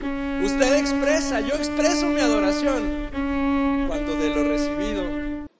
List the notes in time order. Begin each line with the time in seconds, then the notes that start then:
0.01 C#4
1.56 D4
3.12 C#4
3.92 D4